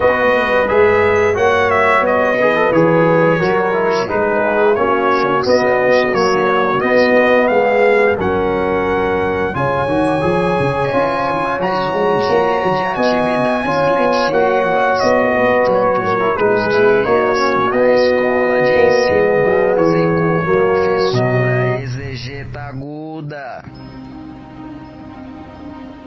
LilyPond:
<<
  \new Staff \with { instrumentName = "trumpet" } { \time 4/4 \tempo 4 = 88 dis''4 e''4 fis''8 e''8 dis''4 | cis''2 b'4 cis''4 | dis''4 cis''4 dis''4 f''4 | fis''2 gis''2~ |
gis''4 ais''2 gis''4~ | gis''4 fis''4 dis''4 cis''4 | b'4 cis''4 dis''2~ | dis''4 cis''2 dis''4 | }
  \new Staff \with { instrumentName = "horn" } { \time 4/4 b'2 cis''4. b'8~ | b'4 ais'4 gis'4 fis'4~ | fis'2. gis'4 | ais'2 cis''2~ |
cis''2. dis''4 | cis''2~ cis''8 b'4 ais'8 | gis'4 fis'2. | gis'2 fis'2 | }
  \new Staff \with { instrumentName = "trombone" } { \time 4/4 fis'4 gis'4 fis'4. gis'16 a'16 | gis'4 fis'8 e'8 dis'4 cis'4 | b4 fis4 b2 | cis'2 f'8 fis'8 gis'4 |
f'4 fis'2. | f'4 fis'2~ fis'8. e'16 | dis'8 e'8 dis'8 cis'8 b2~ | b2 ais4 fis4 | }
  \new Staff \with { instrumentName = "tuba" } { \time 4/4 b4 gis4 ais4 b4 | e4 fis4 gis4 ais4 | b4 ais4 b4 gis4 | fis2 cis8 dis8 f8 cis8 |
cis'4 fis8 gis8 ais8 fis8 b4 | cis'8 b8 ais4 b4 fis4 | gis4 ais4 b4. ais8 | gis8 fis8 e4 fis4 b,4 | }
>>